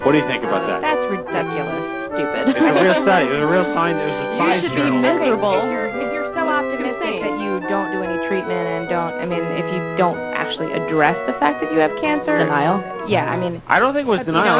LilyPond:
<<
  \new Staff \with { instrumentName = "trumpet" } { \time 4/4 \tempo 4 = 142 b'4 cis''4 d''4 g''4~ | g''4 fis''4 g''4 e''4 | fis''4 g''2 e''4~ | e''8 f''16 g''16 f''2 e''4~ |
e''4 f''8 g''8 a''4 gis''4 | fis''2 e''2 | fis''4 e''2 dis''4 | e''8 dis''8 cis''2 b'4 | }
  \new Staff \with { instrumentName = "horn" } { \time 4/4 fis'2. g'8 a'8 | b'8 cis''8 d''2 c''8 b'8 | a'4 b'2 g'4~ | g'4 c''4 d''4 c''4 |
ais'8 a'4 b'8 c''8 b'4. | cis''4 b'2.~ | b'8 a'8 gis'4 cis''4 b'4~ | b'2~ b'8 ais'8 fis'4 | }
  \new Staff \with { instrumentName = "trombone" } { \time 4/4 d'4 cis'4 b4 e'8 fis'8 | g'4 a'4 d'4 g'4 | d'2. c'4 | d'4 a'4 g'2~ |
g'4 f'4 fis'4 e'4~ | e'4 dis'4 gis'2 | dis'4 e'4 fis'2 | e'8 fis'8 gis'4 fis'8. e'16 dis'4 | }
  \new Staff \with { instrumentName = "tuba" } { \time 4/4 b4 ais4 b4 e4 | e'4 d'8 c'8 b4 c'4 | d'4 g2 c4 | b4 a4 b4 c'4 |
cis'4 d'4 dis'4 e'4 | a4 b4 e2 | b4 cis'8 b8 ais4 b8 ais8 | gis8 fis8 e4 fis4 b,4 | }
>>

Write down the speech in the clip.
What do you think about Uh, that? That's ridiculous. Stupid. It's a real study. It was a real science. It was a science You science should be miserable. Okay, if you're if you're so What's optimistic insane? that you don't do any treatment and don't, I mean, if you don't actually address the fact that you have cancer, Denial? Yeah, I mean, I don't think it was You know denial.